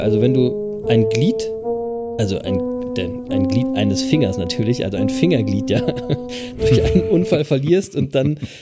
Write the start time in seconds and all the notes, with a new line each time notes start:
0.00 G#3
0.83 A3
1.63 A#3
2.45 B3
3.28 C4
4.11 B3
4.95 C4
5.74 B3
6.58 A3